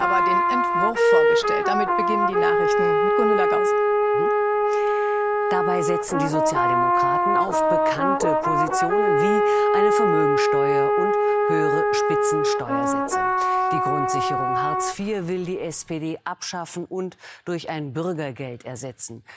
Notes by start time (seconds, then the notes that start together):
0.00 F4
0.95 A#4
1.42 G#4
1.64 F#4
1.87 F4
2.32 G#4
6.11 C#4
6.32 D#4
6.54 F4
7.51 D#4
7.97 C#4
8.23 D#4
8.43 F4
8.70 F#4
8.89 G#4
12.67 C#4
13.10 F#4